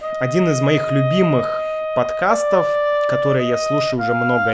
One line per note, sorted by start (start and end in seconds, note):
0.00 2.26 D#5
2.26 3.37 D5
3.37 3.94 D#5
3.97 4.53 F5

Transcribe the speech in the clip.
один из моих любимых подкастов, которые я слушаю уже много